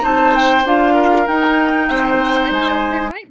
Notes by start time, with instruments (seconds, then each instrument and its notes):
0.00 bassoon C4, clarinet D#4, oboe C5, flute A5
0.35 flute G5
0.65 bassoon D4, clarinet F4, flute F5
0.93 oboe A#4
1.26 clarinet D#4, bassoon D#4, flute G5
1.89 bassoon C4, oboe C5
2.50 bassoon G#3, flute G#5